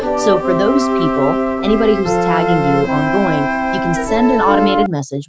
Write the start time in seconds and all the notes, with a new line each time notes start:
0.00 B3 D4 G4 D5
0.40 C4 E5
1.64 G4 C5
2.03 F3 A4 F5
2.84 C4 E4 G5
3.96 A#4
4.06 C#4 A4 A5
4.45 D4 F4 F5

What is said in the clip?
So for those people, anybody who's tagging you ongoing, you can send an automated message